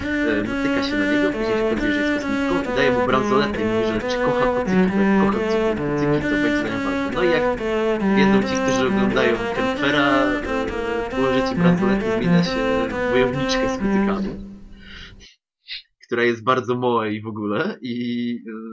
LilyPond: \new Staff \with { instrumentName = "cello" } { \time 4/4 \tempo 4 = 135 d'4 cis'4 d'4 a4 | d'4 cis'4 b4 gis4 | a4 b4. fis8 g4 | a4 d4 d'4 cis'4 |
b4 a4 g4 c'4 | g8 a8 ais8 c'8 d'4. c'8 | ais4 c'4 f8 g8 a8 f8 | c'4 b4 c'4 g4 | }